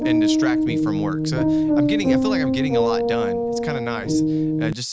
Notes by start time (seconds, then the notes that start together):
0.00 D#4
0.66 D#3
1.36 D#4
1.68 D4
2.04 C4
2.69 A#3
4.05 D#3